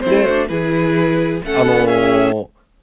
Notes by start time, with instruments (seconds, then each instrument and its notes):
0.00 cello A3, viola C4, violin E4 C5
0.23 viola D4, violin F#4
0.47 cello E3, viola E4, violin G#4 B4
1.43 cello A3, viola C#4, violin A4 F#5
1.66 cello B3
1.86 cello C#4, violin G#4 E5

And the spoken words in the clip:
で、あのー、